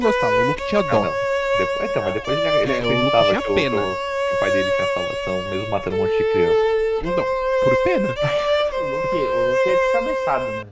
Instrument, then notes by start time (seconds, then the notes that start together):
violin
0.00 B4
0.57 C#5
2.24 D5
2.66 C#5
2.83 D5
3.37 C#5
5.90 A4
7.04 C5
8.15 D5
8.71 C5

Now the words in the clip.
gostava, o Luke tinha Ah, dó. não. Depois, então, mas depois ele, ele É, o Luke acreditava tinha que o, pena. que o- que o pai dele tinha salvação, mesmo matando um monte de criança. Então, por pena. O Luke, o Luke é descabeçado, né?